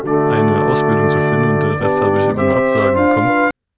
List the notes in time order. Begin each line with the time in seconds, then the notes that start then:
0.00 D3 A3 F#4 D5
1.79 B3 D4 G4
2.35 C4 G4 C5 E5
2.94 D4 F4 F5
3.24 B4